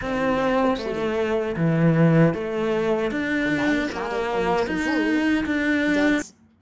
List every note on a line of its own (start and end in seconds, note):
0.01 0.77 C4
0.77 1.55 A3
1.56 2.33 E3
2.33 3.11 A3
3.11 3.89 D4
3.91 4.66 A#3
4.66 5.44 D#4
5.45 6.22 D4